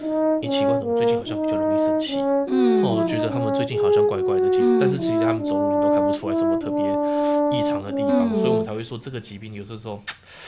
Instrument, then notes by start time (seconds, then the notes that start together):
horn
0.00 D#4
0.41 C#4
0.81 A#3
1.26 D#4
2.06 C#4
2.46 F#4
2.88 E4
3.08 D#4
3.27 C#4
3.70 G#4
4.12 F#4
4.97 E4
5.38 D4
6.21 E4
6.61 D4
7.86 C#4
8.27 A3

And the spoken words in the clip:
哎，奇怪，怎么最近好像比较容易生气？嗯，哦，觉得他们最近好像怪怪的。其实，嗯、但是其实他们走路你都看不出来什么特别异常的地方，嗯、所以我们才会说这个疾病有时候，